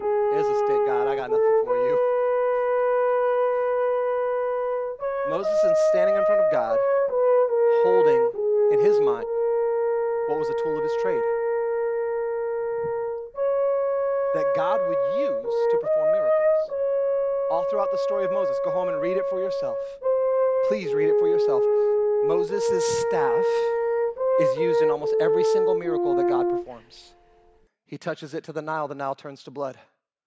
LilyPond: \new Staff \with { instrumentName = "horn" } { \time 4/4 \tempo 4 = 72 gis'4. a'8 b'2~ | b'2 cis''8 dis''4. | cis''8 b'8 ais'4 gis'4 ais'4~ | ais'1 |
cis''2~ cis''8 ais'8 dis''4 | cis''1 | c''4 gis'2 ais'4~ | ais'4 c''8 ais'8 a'4 f'4 | }